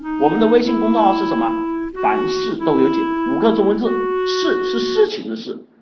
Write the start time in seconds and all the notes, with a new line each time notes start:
0.00 D#4
0.64 E4
1.92 F#4
2.56 E4
3.81 F#4